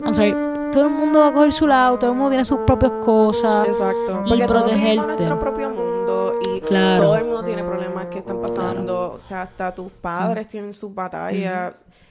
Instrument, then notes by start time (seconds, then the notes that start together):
bassoon
0.00 D4
0.80 D#4
1.64 G#3
2.47 A3
3.29 A#3
4.11 G3
4.94 A3
5.75 A#3
6.61 D#3
7.39 F3
8.24 A#2